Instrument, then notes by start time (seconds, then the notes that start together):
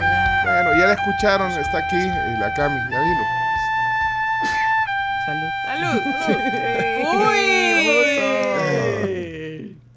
trumpet
0.00 G5
0.46 F5
0.96 G5
2.91 A5
4.86 G5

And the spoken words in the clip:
Bueno, ya la escucharon, está aquí eh, la Cami, ya vino. Salud. salud. Uy,